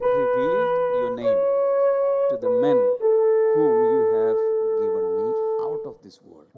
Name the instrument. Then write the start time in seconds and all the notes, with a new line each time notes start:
horn
0.00 B4
1.21 C#5
2.42 B4
3.00 A4